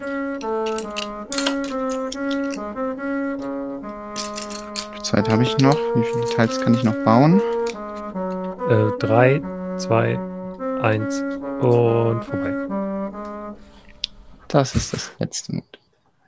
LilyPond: \new Staff \with { instrumentName = "bassoon" } { \time 4/4 \tempo 4 = 142 cis'4 a4 gis4 cis'4 | c'4 cis'4 gis8 c'8 cis'4 | cis4 gis2.~ | gis16 a4 ais2 c'8.~ |
c'16 cis'4 ais4 gis4 fis8.~ | fis16 b4 cis'4 fis4.~ fis16~ | fis4 c'4 cis'4 cis4 | gis4 cis'4 g4 gis4 | }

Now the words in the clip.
Zeit habe ich noch? Wie viele Details kann ich noch bauen? Äh, drei, zwei, eins und vorbei. Das ist das letzte Mut.